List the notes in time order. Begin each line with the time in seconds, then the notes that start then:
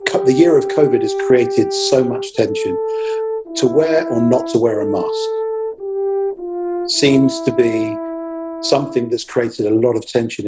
0.00 G4
2.34 A4
3.45 E4
4.62 A4
5.78 G4
6.37 F4
6.92 E4